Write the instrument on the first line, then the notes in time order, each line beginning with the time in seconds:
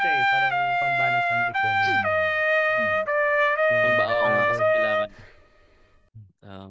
trumpet
0.00 G5
0.51 F5
1.53 G5
2.03 D#5
3.06 D5
3.56 D#5
4.08 D5
4.58 D#5